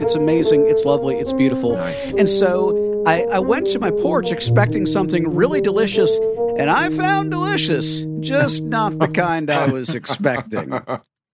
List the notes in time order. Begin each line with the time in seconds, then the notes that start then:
0.00 A#3
0.43 A3
0.84 A#3
1.25 C4
1.68 C#4
2.12 G3
2.51 G#3
3.15 A#3
3.39 C4
3.59 G3
3.83 G#3
4.01 F3
4.23 A#3
4.45 A#2
4.65 D#3
5.29 F3
5.49 G3
5.94 A3
6.36 A#3
6.75 D#3